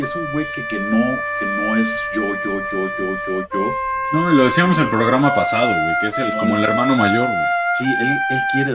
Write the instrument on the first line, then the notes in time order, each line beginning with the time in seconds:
trumpet
0.01 D5
3.51 C5
5.23 F5
6.11 E5
6.96 F5
7.83 G5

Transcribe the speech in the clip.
es un güey que, no, que no es yo, yo, yo, yo, yo, yo. No, lo decíamos el programa pasado, güey, que es el, como el hermano mayor, güey. Sí, él, él quiere